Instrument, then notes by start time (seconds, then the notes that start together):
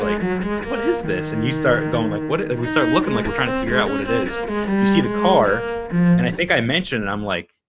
cello
0.00 G#3
0.21 F#3
0.42 G#3
0.63 A#3
1.04 D#3
2.63 D#4
3.05 G#3
3.26 A#3
3.46 C4
3.68 G#3
3.86 C#4
4.05 C4
4.28 A#3
4.47 G#3
4.67 G3
5.03 G#3
5.49 A#3
5.92 F3